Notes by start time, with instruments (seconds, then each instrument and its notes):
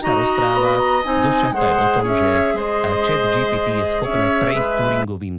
0.00 bassoon D#4, clarinet F#4, oboe D#5, flute A#5
0.53 bassoon B3
0.63 flute B5
0.78 flute A#5
1.03 bassoon C4, clarinet D#4, flute G#5
1.51 bassoon G#3, clarinet G#4, oboe C5, flute F#5
2.03 bassoon C#4, oboe C#5, flute E5
2.53 bassoon G#3, oboe C5, flute D#5
4.02 bassoon C#4, oboe C#5, flute E5
4.54 bassoon G#3, oboe B4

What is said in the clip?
sa rozpráva dosť často aj o tom, že e, chat GPT je schopné prejsť Turingovým